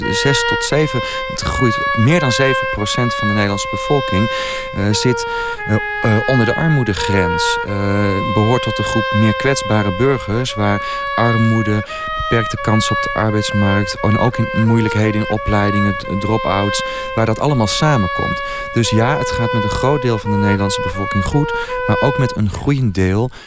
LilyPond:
\new Staff \with { instrumentName = "oboe" } { \time 4/4 \tempo 4 = 86 ais'4 c''4 cis''4 c''4 | cis''4 c''2 ais'4 | gis'2 ais'4 c''4~ | c''2. cis''4~ |
cis''4 dis''4 cis''4 c''4 | cis''8 c''8 ais'8 c''8 cis''4 c''4~ | c''4 cis''2 b'4~ | b'4 ais'8 b'8 cis''8 ais'8 b'4 | }